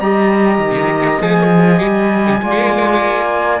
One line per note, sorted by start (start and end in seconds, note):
0.00 0.58 G3
0.00 1.21 G4
0.00 2.42 D#5
0.00 1.20 A#5
0.58 1.18 D#3
1.21 1.81 F3
1.21 1.80 G#4
1.21 3.60 G#5
1.80 2.41 G3
1.80 2.40 G4
2.40 3.01 G#3
2.40 3.60 F4
2.40 3.60 D5
3.01 3.60 A#3